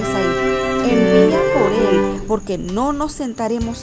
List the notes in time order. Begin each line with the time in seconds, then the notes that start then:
0.00 C4 G4 E5
0.88 F#3 A4 D5
1.11 A3
1.29 D3 D4 G4 C5
1.53 F#4
1.73 G3 G4 B4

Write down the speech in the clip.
Isaí, envía por él, porque no nos sentaremos